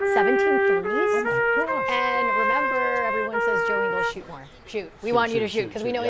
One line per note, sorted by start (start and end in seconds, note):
0.00 0.83 G4
0.84 1.24 G#4
1.24 1.66 A#4
1.67 3.33 C5
3.33 4.16 A#4